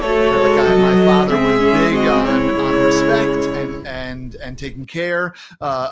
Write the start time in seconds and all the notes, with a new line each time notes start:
0.00 A3 F#4 A4 C#5
0.34 G#3
0.66 F#3 D#5
1.27 G#3 C4 G#4 E5
1.59 C#4
1.89 C4 F#4 D#5
2.24 E4 C#5
2.53 C#3 G#3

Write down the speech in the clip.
right? Like I, my father was big on on respect and and and taking care uh,